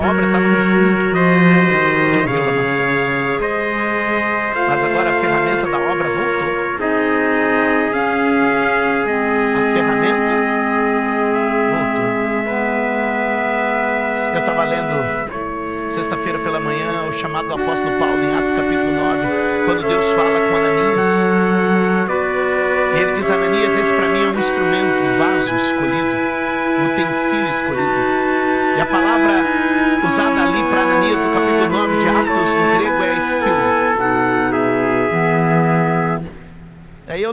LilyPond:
<<
  \new Staff \with { instrumentName = "trumpet" } { \time 4/4 \tempo 4 = 53 cis''4 dis''4 f''4 dis''4 | f''4 cis''4 dis''4 f''4 | dis''2 e''2~ | e''4. cis''2 fis''8~ |
fis''4. e''4 fis''4 d''8~ | d''8 e''4 fis''4 gis''4.~ | gis''8 a''4 gis''2 fis''8 | b''8 a''8 gis''4 fis''8 e''4. | }
  \new Staff \with { instrumentName = "trumpet" } { \time 4/4 ais'4 c''4 cis''4 c''4~ | c''4 ais'4 gis'2~ | gis'2. b'4~ | b'4. a'2~ a'8~ |
a'4 b'8 cis''2 b'8~ | b'8 cis''4 b'2~ b'8~ | b'2~ b'8 cis''4. | b'8 cis''8 b'8 a'4 gis'4. | }
  \new Staff \with { instrumentName = "clarinet" } { \time 4/4 fis'2 gis'2 | f'2 dis'4 cis'4 | c'2. b4~ | b4. e'2 fis'8~ |
fis'4 gis'8 a'2 fis'8~ | fis'8 g'4 fis'4 e'4.~ | e'8 fis'4 e'2~ e'8~ | e'2 dis'4 b4 | }
  \new Staff \with { instrumentName = "cello" } { \time 4/4 fis4 f8 dis8 cis4 gis4 | a4 ais4 c'4 cis'4 | gis1~ | gis4. a2 d'8~ |
d'4. cis'4 fis4 b8~ | b8 cis'4 dis'4 e'4.~ | e'8 dis'4 e'8 dis'8 cis'8 b8 a8 | gis8 a8 b4 b,4 e4 | }
>>